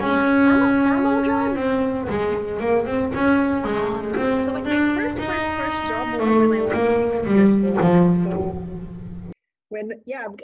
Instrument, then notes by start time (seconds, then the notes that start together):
double bass
0.00 C#4
1.55 C4
2.09 G#3
2.60 A#3
2.86 C4
3.14 C#4
3.63 G#3
4.15 C4
4.64 D4
5.18 D#4
6.20 A3
6.73 A#3
7.25 G3
7.81 F3